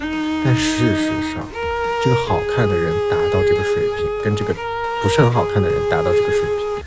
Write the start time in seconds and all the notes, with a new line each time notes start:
0.00 D#4
1.53 A#4
2.26 G#4
4.56 A#4
5.33 G#4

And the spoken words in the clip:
但事实上，这个好看的人达到这个水平，跟这个不是很好看的人达到这个水平，